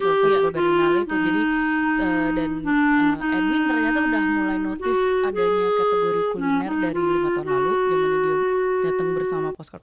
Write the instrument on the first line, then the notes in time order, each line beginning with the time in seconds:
clarinet
0.00 G4
0.53 F4
1.05 D#4
2.63 D4
3.18 D#4
4.79 F#4
5.32 G#4
6.36 C#4
6.64 D#4
6.91 F4
7.43 F#4